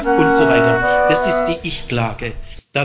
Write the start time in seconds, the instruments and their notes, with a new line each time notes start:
0.00 bassoon A#3, clarinet C#4, oboe F#4, flute F#5
0.39 flute E5
0.78 clarinet B3, bassoon B3, flute D5
1.19 flute E5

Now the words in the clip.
und so weiter. Das ist die Ich-Klage. Da